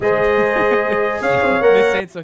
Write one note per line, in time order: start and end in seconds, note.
0.00 1.20 G#3
0.00 1.62 G#4
0.00 1.22 C5
0.00 1.21 D#5
1.20 1.41 C#4
1.20 2.00 C#5
1.20 1.62 F5
1.42 1.60 C4
1.60 2.00 A#3
1.60 2.00 A#4
1.60 2.00 F#5